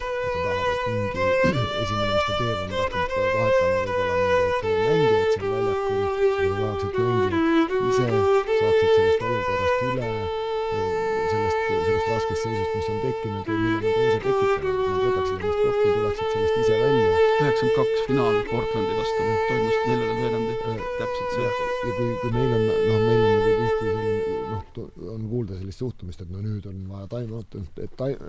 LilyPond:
\new Staff \with { instrumentName = "violin" } { \time 4/4 \tempo 4 = 78 b'4. c''8 d''4. c''16 b'16 | c''4 b'4 a'4 g'4~ | g'4 fis'8 e'8 fis'8 g'8 a'4 | b'4 a'2.~ |
a'4. e'8 a'8 g'8 fis'4 | gis'4 a'2~ a'8 gis'8 | a'2. b'4~ | b'4 a'2. | }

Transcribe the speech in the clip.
et ta tahab, et mingi esimene, mis ta teeb, on, ta hakkab vahetama võib-olla mingeid mängijaid seal väljakul, aga ta tahaks, et mängijad ise saaksid sellest olukorrast üle, sellest, sellest raskest seisust, mis on tekkinud või mille nad on ise tekitanud, et nad võtaksid ennast kokku, tuleksid sellest ise välja. üheksakümmend kaks finaal Portlandi vastu ja. toimus neljandal veerandil äh,, täpselt see. ja kui, kui meil on, noh, meil on nagu tihti selline noh, on kuulda sellist suhtumist, et no nüüd on vaja time-out'i, et ta-,